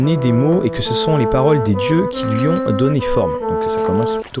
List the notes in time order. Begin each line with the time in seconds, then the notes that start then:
0.00 E3
0.84 A3
1.72 B3
2.12 C4
2.98 B3
3.39 A3